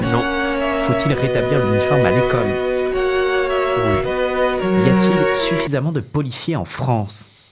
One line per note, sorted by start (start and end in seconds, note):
0.00 1.10 A#3
0.00 1.11 C#4
0.00 1.12 C#5
0.00 0.57 F#5
0.60 1.15 E5
1.10 2.90 B3
1.10 5.67 F#4
1.10 2.92 B4
1.10 2.93 D#5
2.92 4.04 A#3
2.92 4.03 C#5
2.92 3.49 F#5
3.49 4.04 E5
4.04 4.60 B3
4.04 4.57 B4
4.04 4.59 D#5
4.57 5.16 F#3
4.57 5.67 A#4
4.57 5.67 C#5
5.16 5.39 F#4
5.39 5.67 E4